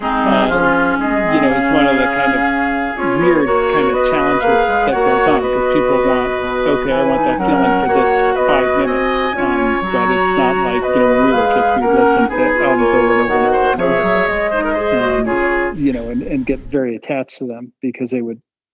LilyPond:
<<
  \new Staff \with { instrumentName = "flute" } { \time 4/4 \tempo 4 = 122 gis'2 dis''4 f''4~ | f''2 cis''2 | dis''4 f''4 fis''4 dis''4~ | dis''2 gis''4 fis''4~ |
fis''4 dis''4 gis''2 | ais''2 dis''4 f''4 | fis''4 gis''2 fis''4 | e''4 dis''2 cis''4 | }
  \new Staff \with { instrumentName = "oboe" } { \time 4/4 dis'4 f'4 gis'2~ | gis'2. cis''4 | b'2 cis''4 b'4~ | b'2. ais'4 |
cis''4 b'4 dis''4 cis''4~ | cis''2 b'2 | ais'4 gis'4 cis''4. c''8 | cis''4. c''16 ais'16 c''4 gis'4 | }
  \new Staff \with { instrumentName = "clarinet" } { \time 4/4 c'4 cis'4. c'8 cis'4~ | cis'2 f'4 fis'4~ | fis'4 gis'4 fis'2~ | fis'2 e'8 dis'8 cis'4 |
fis'2. f'4 | fis'2. gis'4 | cis'4 dis'8 f'4. fis'4 | gis'4. dis'8 gis'8 fis'8 f'4 | }
  \new Staff \with { instrumentName = "bassoon" } { \time 4/4 gis8 g8 f4 gis4 cis4~ | cis2 cis'8 b8 ais4 | b4 ais8 gis8 ais4 b4~ | b4 b,4 e4 fis4 |
ais4 b4 c'4 cis'4 | fis2 b4 gis4 | ais4 b4 ais4 dis4 | f8 fis8 gis2 cis4 | }
>>